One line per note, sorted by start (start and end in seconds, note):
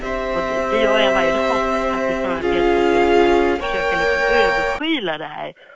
0.00 2.41 C4
0.00 2.39 G4
0.00 2.41 C5
0.00 2.41 E5
2.39 3.59 C#4
2.39 3.59 F4
2.39 3.59 G#4
2.39 3.61 F5
3.59 4.79 A#3
3.59 4.79 A#4
3.59 4.79 C#5
3.59 4.79 G5